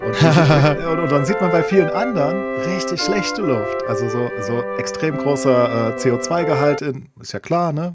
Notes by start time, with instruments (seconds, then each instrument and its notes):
0.00 tuba G3, trombone G4, horn B4, trumpet D5
0.84 tuba C4, horn C5, trumpet E5
1.07 tuba B3
1.27 tuba A3, trombone A4, trumpet F5
1.69 tuba B3, trombone G4, horn D5, trumpet G5
1.93 trumpet F5
2.12 tuba C4, horn C5, trumpet E5
2.97 tuba D4, trombone F4, horn A4, trumpet F5
3.21 horn B4
3.38 tuba E4, trombone G4, horn C5, trumpet E5
3.60 tuba F4
3.82 tuba G4, trumpet D5
4.05 horn A4
4.26 tuba G3, horn B4
5.09 tuba C4, horn C5, trumpet E5
5.94 tuba B3
6.36 tuba A3, trombone A4, trumpet F5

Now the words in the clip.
Und, und, und dann sieht man bei vielen anderen richtig schlechte Luft. Also so, so extrem großer äh, CO2-Gehalt in, ist ja klar, ne?